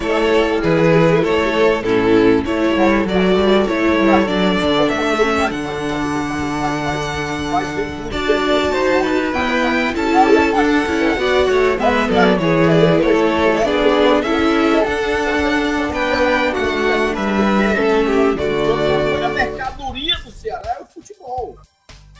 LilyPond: <<
  \new Staff \with { instrumentName = "violin" } { \time 4/4 \tempo 4 = 98 cis''4 b'4 cis''4 a'4 | cis''4 d''4 cis''4 d''4 | e''4 fis''2.~ | fis''4~ fis''16 a''2 g''8.~ |
g''16 a''4 fis''2 e''8 d''16~ | d''16 cis''8 d''8 cis''4 d''4 e''8.~ | e''16 fis''4.~ fis''16 g''4 fis''4 | e''2 d''2 | }
  \new Staff \with { instrumentName = "violin" } { \time 4/4 a'4 gis'4 a'4 e'4 | a'1~ | a'1~ | a'4~ a'16 d''4 c''8 b'4~ b'16~ |
b'16 a'2 d''8 cis''8 b'8 a'16~ | a'16 gis'4 a'4 gis'4 a'8.~ | a'2 b'4 fis'4 | b'4 a'8 g'8 fis'2 | }
  \new Staff \with { instrumentName = "viola" } { \time 4/4 e'2. cis'4 | e'4 fis'4 e'4 d'4~ | d'8 cis'8 d'2.~ | d'4~ d'16 fis'2 b8.~ |
b16 e'4 d'8 e'8 fis'4 b8.~ | b16 e'2 d'4 e'8.~ | e'16 d'2.~ d'8.~ | d'4 cis'4 a2 | }
  \new Staff \with { instrumentName = "cello" } { \time 4/4 a4 e4 a4 a,4 | a8 g8 fis8 g8 a8 g8 fis8 d8 | a4 d2.~ | d4~ d16 d'4 dis'4 e'8.~ |
e'16 cis'4 d'8 cis'8 b8 a8 gis8 fis16~ | fis16 e4 a4 b4 cis'8.~ | cis'16 d'4.~ d'16 b4 a4 | g4 a4 d2 | }
>>